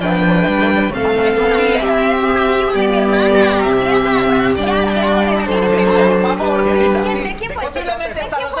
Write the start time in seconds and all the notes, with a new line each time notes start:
0.00 F3 D4 B4 G5
0.47 G3
0.90 A3 C4 A4 F5
1.35 B3
1.80 C4 G4 E5
2.74 G3 B3 D5
3.62 C3 C4 E5
4.55 G3 D4 D5
5.45 F#3 A4 C5
6.36 G3 G4 B4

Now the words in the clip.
acaban de poner las pruebas de tu hermana. Es una Sofía. Pero es un amigo de mi hermana, Ah, entiendan. ya al grado de venir a inventar. por favor. sí, Dianita. ¿Quién, sí. ¿De quién ¿De fue? Posiblemente trata ¿De hasta quién los fue?